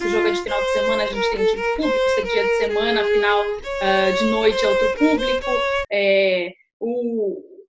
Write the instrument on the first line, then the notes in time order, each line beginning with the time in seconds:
violin
0.00 F4
0.47 C5
1.13 A#4
1.37 A4
1.56 A#4
1.81 C5
2.24 A#4
2.69 G#4
3.63 C#5
4.50 C5
4.96 A#4
5.18 C5
5.41 C#5